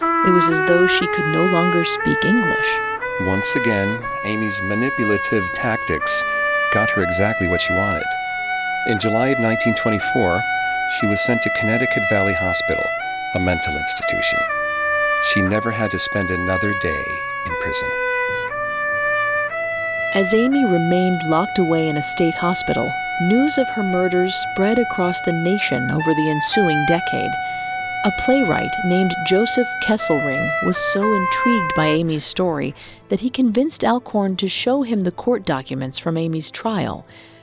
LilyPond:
\new Staff \with { instrumentName = "trumpet" } { \time 4/4 \tempo 4 = 60 e'8 fis'8 gis'4 a'4 b'4 | cis''2 d''4 e''4 | fis''4 e''4 fis''4 e''4~ | e''4 fis''4 e''8 d''4 cis''8~ |
cis''4. b'4 d''4 e''8~ | e''8 fis''2.~ fis''8~ | fis''2 a''8 g''8 fis''4~ | fis''2 e''8. d''16 c''4 | }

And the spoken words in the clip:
It was as though she could no longer speak English. Once again, Amy's manipulative tactics got her exactly what she wanted. In July of 1924, she was sent to Connecticut Valley Hospital, a mental institution. She never had to spend another day in prison. As Amy remained locked away in a state hospital, news of her murders spread across the nation over the ensuing decade. A playwright named Joseph Kesselring was so intrigued by Amy's story that he convinced Alcorn to show him the court documents from Amy's trial.